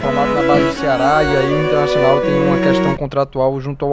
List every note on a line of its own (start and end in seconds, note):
0.00 0.37 G#3
0.00 0.35 B3
0.00 0.75 B4
0.00 0.74 E5
0.35 0.74 C#4
0.35 0.73 E4
0.75 1.48 A#3
0.75 1.12 C#4
0.75 1.86 C#5
0.75 1.48 F#5
1.12 2.21 F#4
1.48 2.21 B3
1.48 2.22 D5
1.86 2.60 B4
2.21 2.96 F#3
2.21 2.96 E4
2.21 2.96 C#5
2.60 2.97 A#4